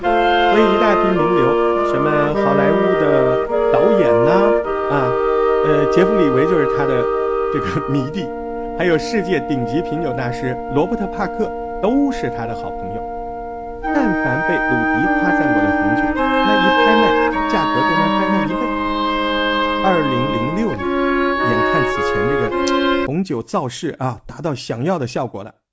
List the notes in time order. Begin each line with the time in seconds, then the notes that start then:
0.00 A3 F4 C5 F5
0.55 D#5
1.14 A#3 A#4 D5
1.75 G#3
2.32 G3 G4 D#5
2.91 D#3
3.46 A#3 G#4 D5
4.02 F4
4.63 D#3 G4 D#5
8.06 A#3 D4 F5
13.81 D#4 G5
15.02 D4
16.15 C4 C5 G#5
16.75 A#3
17.31 G#3 C#5 A#5
17.93 G3
18.48 G#3 C5 G#5
20.77 C#4 F4 C#5
21.36 D#4 F#4
21.93 F4 G#4
22.50 C#4 F4 C5